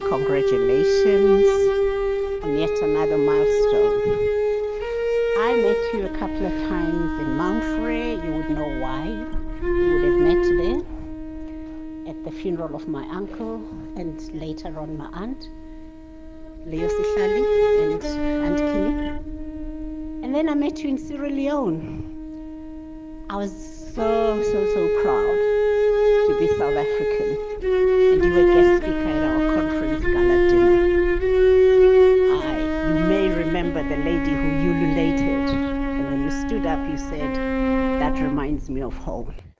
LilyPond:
\new Staff \with { instrumentName = "viola" } { \time 4/4 \tempo 4 = 50 g'2 gis'2 | ais'4 dis'2. | f'4 dis'2.~ | dis'2 gis'4 d'4 |
dis'1 | gis'2. fis'8 f'8 | dis'4 f'4 fis'4 dis'4 | cis'2. c'4 | }